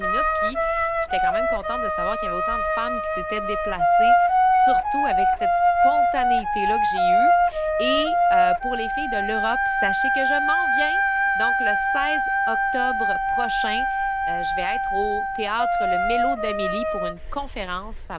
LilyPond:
\new Staff \with { instrumentName = "flute" } { \time 4/4 \tempo 4 = 112 dis''4 e''4 fis''8 e''8 dis''4~ | dis''2. f''4 | fis''4 gis''8 fis''8 f''4. fis''8 | gis''4 f''4 dis''4 f''4 |
g''1~ | g''1~ | g''1~ | g''4 f''4. dis''4. | }